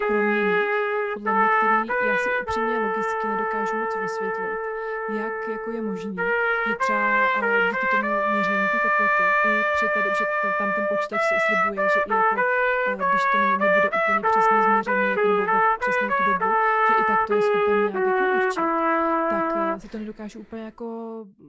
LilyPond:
\new Staff \with { instrumentName = "trumpet" } { \time 4/4 \tempo 4 = 97 gis'2 a'4 b'4 | a'1~ | a'2 ais'4 c''4 | ais'8 c''8 d''2.~ |
d''2 e''4 d''8 a'8 | b'4 cis''4 d''8 e''8 a'4 | b'8 gis'8 a'8 b'8 cis''8 a'4. | gis'4 fis'4 e'2 | }